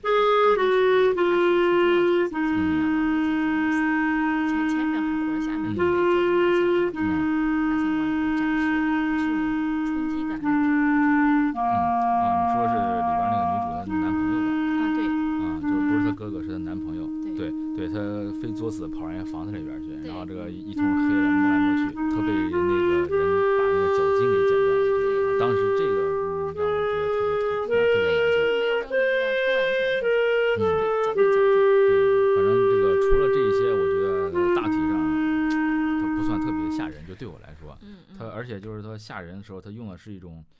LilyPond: \new Staff \with { instrumentName = "clarinet" } { \time 4/4 \tempo 4 = 52 gis'8 fis'8 f'4 dis'2~ | dis'4 f'4 dis'2~ | dis'4 d'4 ais2 | dis'4. d'8 dis'2~ |
dis'2 d'4 dis'8 f'8 | g'2. gis'4 | ais'4 c''4 ais'8 a'8 g'4~ | g'4.~ g'16 f'16 dis'2 | }